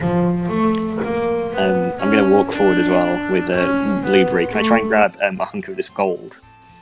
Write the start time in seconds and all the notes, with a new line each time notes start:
0.00 F3
0.48 A3
1.03 A#3
1.52 B3
1.98 C#4
2.52 D4
3.55 C#4
4.02 B3
4.54 A3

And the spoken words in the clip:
um, i'm going to walk forward as well with uh, blueberry can i try and grab um, a hunk of this gold